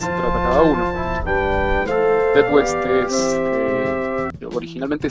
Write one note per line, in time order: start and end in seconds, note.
0.00 1.20 F3
0.00 0.94 F4
0.00 1.25 C5
0.00 1.23 A5
0.94 1.24 E4
1.24 1.86 G3
1.24 1.86 D4
1.24 1.86 B4
1.24 1.86 G5
1.86 2.48 A3
1.86 2.50 A4
1.86 2.46 C5
1.86 3.10 F5
2.46 3.08 B3
2.46 4.30 G4
2.46 3.08 D5
3.08 4.30 C4
3.08 4.30 C5
3.08 4.30 E5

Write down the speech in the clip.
se trata cada uno. Dead West es originalmente